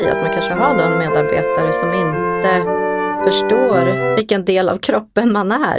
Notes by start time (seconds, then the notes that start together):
0.00 G3 E4 A#4 G5
0.52 F3 C4 A4 F5
1.04 A3 F4 C5
1.58 A#3 D5
1.86 A#4
2.10 F3 A4 C5
2.64 F#3 D4 D5
3.16 G3 G4 B4
3.71 C3 C4 E5
3.97 B3